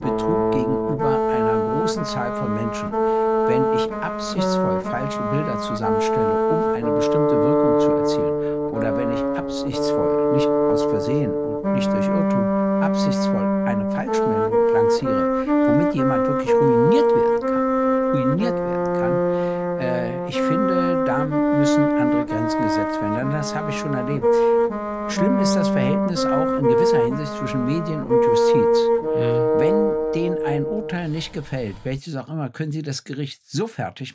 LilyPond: \new Staff \with { instrumentName = "bassoon" } { \time 4/4 \tempo 4 = 62 a,4 a4 gis4 a4 | gis8 fis8 gis4 a4 d4~ | d4 cis4 d2 | g2~ g8 a8 ais8 c'8 |
d'8 c'8 ais4 c'4 f4~ | f4 c'4 d'4 dis'4 | gis4 ais8 gis8 g4 c'8 ais8 | gis4 ais4 dis2 | }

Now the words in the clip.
Betrug gegenüber einer großen Zahl von Menschen wenn ich absichtsvoll falsche Bilder zusammenstelle, um eine bestimmte Wirkung zu erzielen, oder wenn ich absichtsvoll, nicht aus Versehen und nicht durch Irrtum, absichtsvoll eine Falschmeldung lanciere, womit jemand wirklich ruiniert werden kann, ruiniert werden kann, äh, ich finde, da müssen andere Grenzen gesetzt werden. Denn das habe ich schon erlebt. Schlimm ist das Verhältnis auch in gewisser Hinsicht zwischen Medien und Justiz. Mhm. Wenn denen ein Urteil nicht gefällt, welches auch immer, können sie das Gericht so fertig